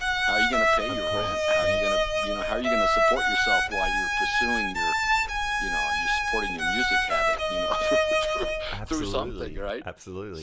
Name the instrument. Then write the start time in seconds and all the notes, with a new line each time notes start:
violin
0.00 F#5
0.52 E5
0.78 D#5
2.64 E5
3.16 F#5
3.71 G#5
4.74 A5
5.28 G#5
6.58 F#5
7.09 E5
7.38 D#5